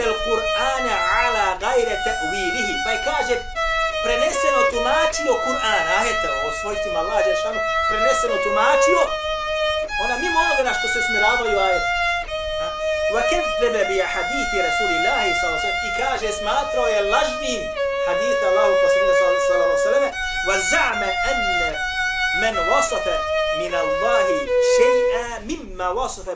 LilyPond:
\new Staff \with { instrumentName = "violin" } { \time 4/4 \tempo 4 = 76 dis''4 e''4 fis''2~ | fis''8 e''8 dis''8 cis''8 dis''8 e''4.~ | e''8 dis''4 e''4 cis''4 dis''8~ | dis''8 gis''4 fis''4 f''4 dis''8~ |
dis''4. f''2~ f''8~ | f''8 dis''2 cis''4.~ | cis''4. fis''4 f''4 fis''8~ | fis''8 e''8 dis''4 cis''4 b'4 | }